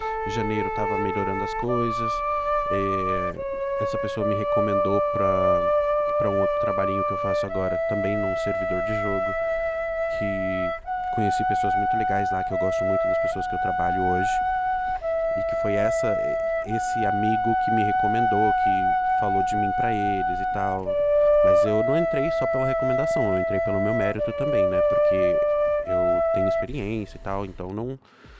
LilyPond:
\new Staff \with { instrumentName = "flute" } { \time 4/4 \tempo 4 = 72 a'2 d''2 | cis''4 d''2.~ | d''4 e''2.~ | e''4 fis''2 e''4 |
fis''2 e''2 | fis''1~ | fis''4 d''4 e''2~ | e''4 d''2 e''4 | }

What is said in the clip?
Janeiro estava melhorando as coisas. É, essa pessoa me recomendou para para um outro trabalhinho que eu faço agora, também num servidor de jogo, que conheci pessoas muito legais lá, que eu gosto muito das pessoas que eu trabalho hoje. E que foi essa esse amigo que me recomendou, que falou de mim para eles e tal. Mas eu não entrei só pela recomendação, eu entrei pelo meu mérito também, né? Porque eu tenho experiência e tal, então não